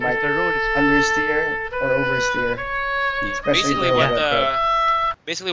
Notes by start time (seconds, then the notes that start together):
0.00 A4
1.71 B4
2.56 C#5
3.43 D#5
4.30 E5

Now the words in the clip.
might the road is understeer or oversteer. Yeah. Especially basically what road uh, basically